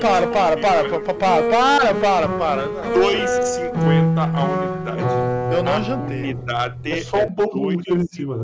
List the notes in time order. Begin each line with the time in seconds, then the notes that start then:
0.00 A#3
0.62 G#3
1.24 A#3
1.91 G#3
2.23 F#3
2.52 G#3
2.84 A#3
3.17 B3
3.75 E3
4.40 F#3
5.01 B2